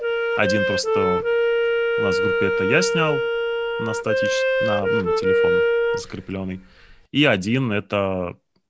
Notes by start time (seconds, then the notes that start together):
0.00 A#4
0.41 C5
0.83 A4
1.22 A#4
4.05 C5
4.82 A#4
5.03 A4
5.21 A#4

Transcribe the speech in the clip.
один просто у нас в группе это я снял на статический, на, ну, на телефон закрепленный. И один это